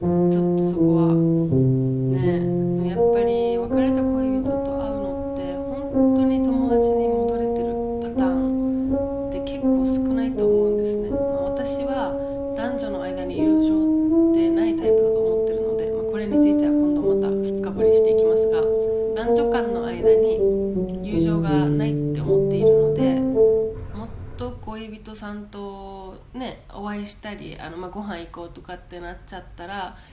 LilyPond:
\new Staff \with { instrumentName = "tuba" } { \time 4/4 \tempo 4 = 81 f4 e4 c4 f4 | ais4 c'4 cis'2 | c'4 ais2 c'4 | cis'4 c'4 gis4 cis'4~ |
cis'2 dis'4 e'4 | a2 d'4 g4 | a2 ais4 a8 g8 | fis8 e8 d4 g8 a8 c'8 a8 | }